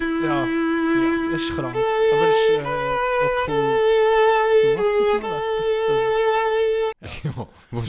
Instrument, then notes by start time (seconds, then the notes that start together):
violin
0.00 E4
1.73 A4
2.64 B4
3.48 A4
4.77 G#4
5.21 A4